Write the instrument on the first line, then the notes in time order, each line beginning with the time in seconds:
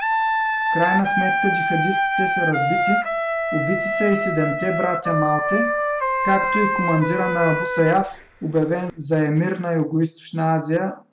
trumpet
0.00 A5
1.04 G5
2.53 F5
3.05 E5
5.04 D5
6.00 C5
7.00 B4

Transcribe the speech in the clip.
В крайна сметка джихадистите са разбити, убити са и седемте братя Малте, както и командира на Абу Саяв, обявен за емир на Юго-Источна Азия